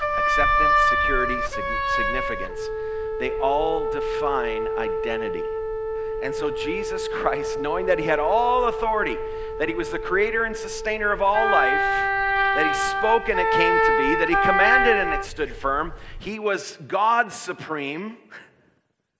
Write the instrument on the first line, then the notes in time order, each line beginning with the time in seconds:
oboe
0.00 D5
1.51 C#5
2.48 A4
11.32 G4
13.32 A4
14.30 G4